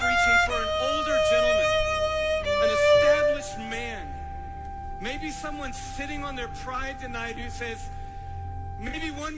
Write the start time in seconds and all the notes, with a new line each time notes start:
0.00 F5
0.49 D#5
2.45 D5
3.38 G5